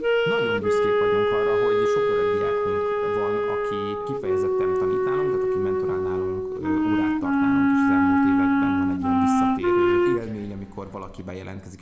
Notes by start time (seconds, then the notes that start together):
0.00 A#4
0.61 G#4
4.21 F#4
6.60 D#4
7.20 C#4
8.99 C4
9.59 F4